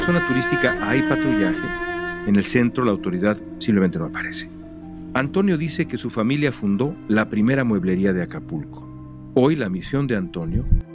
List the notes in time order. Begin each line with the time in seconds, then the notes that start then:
0.00 F4
0.76 D#4
1.53 F4
2.28 D#4